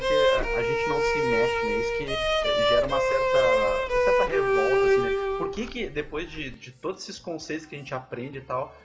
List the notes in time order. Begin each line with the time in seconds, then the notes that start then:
0.00 C5
0.42 A#4
2.07 D#5
2.43 D5
2.89 C5
3.88 B4
4.31 G4